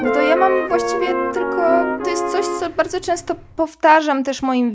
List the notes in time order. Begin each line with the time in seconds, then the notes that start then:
0.00 A3 C4 C5 F5
0.36 D#5
0.69 A#3 F4 C#5
1.00 C4 C5
1.33 C#4 F#4 A#4
1.66 C4 D#4
1.97 C#4 F4 G#4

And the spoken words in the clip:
No to ja mam właściwie tylko, to jest coś, co bardzo często powtarzam też moim